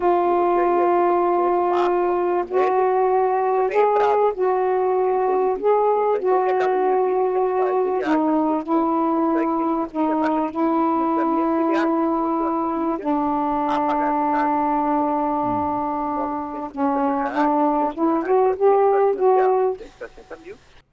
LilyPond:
\new Staff \with { instrumentName = "saxophone" } { \time 4/4 \tempo 4 = 97 f'1 | fis'2 gis'4 fis'4~ | fis'4 gis'4 fis'2~ | fis'4 dis'4 e'2 |
dis'4 e'2.~ | e'4 d'2.~ | d'2. cis'4 | d'4 e'8 fis'8 g'4 fis'4 | }